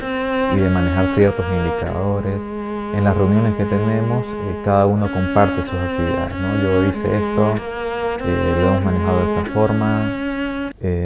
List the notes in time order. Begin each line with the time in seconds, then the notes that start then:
0.00 C4
0.58 C#4
1.23 A#3
1.88 G#3
5.04 C#4
5.66 C4
6.30 C#4
6.93 G#3
7.57 A#3
8.19 C4
8.82 G#3
9.47 C#4